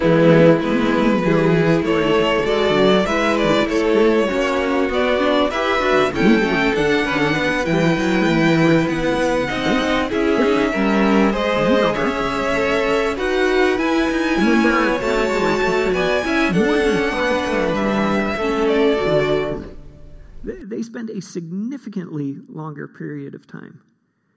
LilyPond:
<<
  \new Staff \with { instrumentName = "violin" } { \time 4/4 \tempo 4 = 98 e'4 b'2 cis''4 | d''4 e''8 d''8 cis''2 | d''4 e''4 g''4 fis''4~ | fis''8 g''2 fis''4.~ |
fis''8 e''2 dis''4 e''8~ | e''4. fis''4 gis''4.~ | gis''8 a''4. gis''4 fis''4~ | fis''4 e''4. d''4. | }
  \new Staff \with { instrumentName = "violin" } { \time 4/4 b4 e'4 gis'4 a'4~ | a'4 b'4 a'4 fis'4~ | fis'4 b'4 a'4. b'16 a'16 | b'2.~ b'8 dis''8~ |
dis''8 gis'4 ais'4 c''4 cis''8~ | cis''4. b'2 cis''8~ | cis''2 d''8 e''8 a'4 | b'2 a'2 | }
  \new Staff \with { instrumentName = "viola" } { \time 4/4 gis4 b4 e'2 | fis'4 e'2 cis'4 | b8 d'8 g'8 fis'8 e'8 cis'8 d'4~ | d'8 e'2. dis'8~ |
dis'8 e'8 dis'8 cis'4 gis'4.~ | gis'8 a'4 fis'4 e'4.~ | e'8 fis'2 e'8 d'4~ | d'2 cis'4 fis'4 | }
  \new Staff \with { instrumentName = "cello" } { \time 4/4 e4 gis4 e4 a4 | gis8 fis8 gis4 a4 ais4 | b4 e'8 d'8 cis'8 a8 d'8 cis'8 | b8 e8 fis8 e4 b4 c'8~ |
c'8 cis'4 g4 gis4 cis'8~ | cis'4. dis'4 e'8 dis'8 cis'8 | b8 a8 gis8 a8 b8 cis'8 d'8 cis'8 | b8 a8 g4 a4 d4 | }
>>